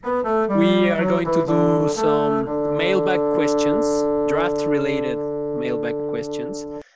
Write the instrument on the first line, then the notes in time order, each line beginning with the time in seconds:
bassoon
0.03 B3
0.23 A3
0.48 G3
0.97 F#3
1.24 E3
1.46 D3
1.95 A3
2.44 D3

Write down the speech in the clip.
we are going to do some mailbag questions, draft related mailbag questions,